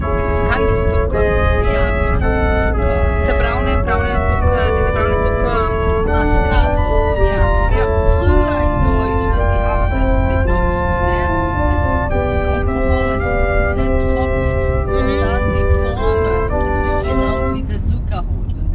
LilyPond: <<
  \new Staff \with { instrumentName = "trumpet" } { \time 4/4 \tempo 4 = 109 cis''2 dis''4 e''4 | fis''4 e''2 fis''8 e''8 | d''2 cis''4 fis''4 | g''16 b''8. ais''4 a''2~ |
a''4 g''2 a''4~ | a''2 g''4 e''4 | f''4 e''2 d''4~ | d''4 c''4 d''4 e''4 | }
  \new Staff \with { instrumentName = "horn" } { \time 4/4 gis'4 cis''4 c''4 cis''4 | dis''4 cis''2. | b'2 a'2 | d''2 cis''4 d''4 |
a'4 d''4 c''2~ | c''4 d''2 c''4 | d''4 c''2 b'4~ | b'4 a'4 g'2 | }
  \new Staff \with { instrumentName = "trombone" } { \time 4/4 e'2 gis'2 | a'4 gis'2 fis'4~ | fis'4 e'2 d'4~ | d'4 g'8 f'8 e'4 f'4~ |
f'2 e'4 f'4~ | f'2 g'2~ | g'1~ | g'4 e'4 d'4 c'4 | }
  \new Staff \with { instrumentName = "tuba" } { \time 4/4 cis'4 a4 gis4 cis'4 | c'4 cis'2 ais4 | b8 a8 gis4 a4 d'8 cis'8 | b8 a8 g4 a4 d'4 |
c'4 ais4 c'4 f4 | f'8 e'8 d'8 c'8 b4 c'4 | b4 c'4 c4 g4~ | g4 a4 b4 c'4 | }
>>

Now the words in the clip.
Dieses Kandiszucker. Ja, Candice Zucker. Das ist der ne? braune, braune Zucker, diese braune Zucker. Mascavo. Ja. Ja. Früher in Deutschland, die haben das benutzt. Ne? Es, das Alkohol, es ne, tropft Mhm. und dann die Formen. Es sieht genau wie der Zuckerhut. Und